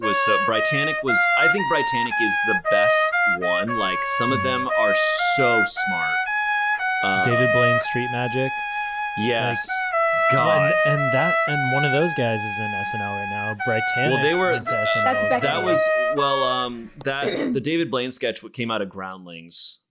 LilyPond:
\new Staff \with { instrumentName = "trumpet" } { \time 4/4 \tempo 4 = 115 cis''4 dis''4 f''4 ais''4 | gis''4 dis''4 f''8 dis''8 cis''4~ | cis''4 dis''4 f''4 fis''4 | gis''4 fis''4 dis''4 gis''4~ |
gis''2~ gis''8 fis''8 e''4 | dis''4 e''4 fis''4 gis''4~ | gis''2 fis''4 gis''8 fis''8 | e''4 dis''8 e''16 fis''16 dis''4 cis''4 | }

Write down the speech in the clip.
was so Britanick was I think Britanick is the best one. Like some of Mhm. them are so smart. Um, David Blaine Street Magic. Yes. God. And, and that and one of those guys is in SNL right now. Britanick. Well, they were- went to uh, SNL That's Becky that well. was well um that the David Blaine sketch what came out of Groundlings.